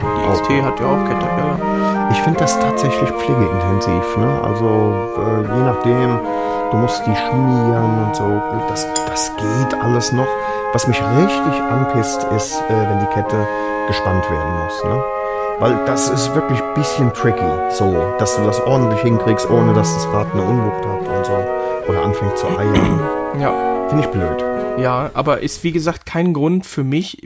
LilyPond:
<<
  \new Staff \with { instrumentName = "flute" } { \time 4/4 \tempo 4 = 77 c''4 d''4 dis''8 g''8 f''8 dis''8 | d''2. dis''4 | f''4. fis''2~ fis''8 | gis''2 f''2 |
g''4 gis''2 dis''4 | e''2 fis''4 dis''4 | e''8 dis''8 cis''2 dis''4 | b'4 cis''4 fis''8 e''8 dis''4 | }
  \new Staff \with { instrumentName = "saxophone" } { \time 4/4 gis'2 ais'4 c''4 | ais'2~ ais'8 gis'8 fis'4 | b'4 ais'2. | gis'4 c''4 cis''4. c''8 |
ais'4 c''2. | cis''2. b'4~ | b'2 ais'4 b'8 ais'8 | gis'2 fis'2 | }
  \new Staff \with { instrumentName = "saxophone" } { \time 4/4 dis'4 f'4 dis'8 d'8 c'8 f'8~ | f'2. dis'4~ | dis'4 d'4 dis'2~ | dis'4 gis'2. |
dis'2. gis'4~ | gis'2 fis'2 | e'8 fis'8 gis'4 fis'2 | gis'8 fis'8 e'8 dis'8 cis'4 b4 | }
  \new Staff \with { instrumentName = "double bass" } { \time 4/4 gis4 g8 f8 g4 a4 | ais2. b8 ais8 | gis4 ais4 dis4 dis'4 | c'4 gis4 cis'2 |
dis'4 gis2. | cis'4. b8 ais4 b8 ais8 | gis8 fis8 e4 fis4 b4 | e'8 dis'8 cis'8 b8 ais4 b8 gis8 | }
>>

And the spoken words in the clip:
Die Auch, XT ja. hat ja auch Kette, ja, ja. Ich finde das tatsächlich pflegeintensiv, ne? Also äh, je nachdem, du musst die schmieren und so. Gut, das, das geht alles noch. Was mich richtig anpisst, ist, äh, wenn die Kette gespannt werden muss, ne? Weil das ist wirklich ein bisschen tricky, so, dass du das ordentlich hinkriegst, ohne dass das Rad eine Unwucht hat und so. Oder anfängt zu eiern. Ja, Finde ich blöd. ja, aber ist wie gesagt kein Grund für mich.